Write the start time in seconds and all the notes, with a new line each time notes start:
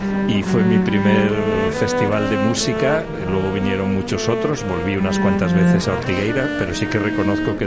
0.00 G3
0.45 F#3
0.88 G3
1.29 A3
1.72 B3
2.12 C4
2.59 A3
3.01 A#3
4.10 A3
4.54 A#3
4.99 G3
5.42 F3
5.81 A#3
6.04 C4
6.26 D4
6.69 D#4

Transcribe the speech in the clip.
y fue mi primer festival de música. Luego vinieron muchos otros, volví unas cuantas veces a Ortigueira, pero sí que reconozco que